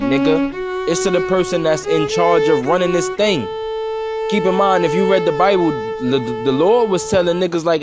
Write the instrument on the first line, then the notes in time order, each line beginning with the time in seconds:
violin
0.00 C#4
0.52 F#4
1.83 G#4
2.10 A4
2.64 F#4
3.19 A4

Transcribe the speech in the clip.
nigga. It's to the person that's in charge of running this thing. Keep in mind, if you read the Bible, the, the Lord was telling niggas like